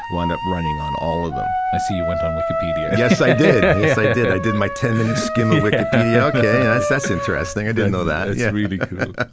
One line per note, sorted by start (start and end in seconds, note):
0.00 1.26 A#5
1.29 1.90 F#5
1.90 3.16 E5
3.16 3.79 D#5
3.80 5.05 C#5
5.05 5.68 D#5
5.70 6.33 E5
6.33 6.93 D5
6.93 7.56 C#5